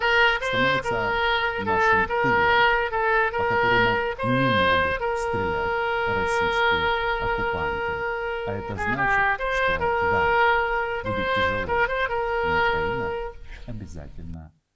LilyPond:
\new Staff \with { instrumentName = "oboe" } { \time 4/4 \tempo 4 = 144 ais'4 c''4 ais'2 | a'4 ais'2 a'4 | ais'2 c''2 | ais'1~ |
ais'1~ | ais'4 gis'8 g'4 c''4 ais'8~ | ais'2~ ais'8 c''4. | ais'8 c''8 ais'2. | }